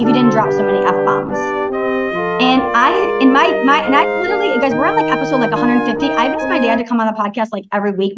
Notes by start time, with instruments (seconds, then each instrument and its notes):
0.00 tuba D3, trombone D4, horn F#4, trumpet A4
0.21 trombone C4
0.40 tuba G3, trombone B3, horn D4, trumpet G4
1.28 tuba B3, trombone D4, horn G4, trumpet D5
1.69 tuba C4, trombone C4, trumpet D#5
2.11 tuba F3, trombone F4, horn A4
2.55 tuba A#3, horn A#4, trumpet D5
2.99 tuba G#3
3.41 tuba G3, trombone D#4, trumpet D#5
3.82 tuba G#3, horn C5, trumpet F5
4.24 tuba A#3, trombone D4, horn A#4
4.68 tuba D#3, trombone D#4, trumpet G5
5.51 tuba D4, trombone F4, trumpet G#5
5.98 trombone D#4, tuba D#4, trumpet G5
6.37 tuba C4, horn C5, trumpet G#5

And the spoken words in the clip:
you didn't drop so many F bombs. And I, in my, my, and I literally, guys, we're on like episode like 150. I've asked my dad to come on the podcast like every week.